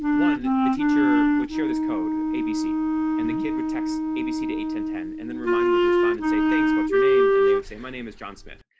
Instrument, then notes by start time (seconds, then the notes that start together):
clarinet
0.00 D4
0.42 C4
0.76 D4
1.46 D#4
5.43 F4
6.18 D#4
6.89 G4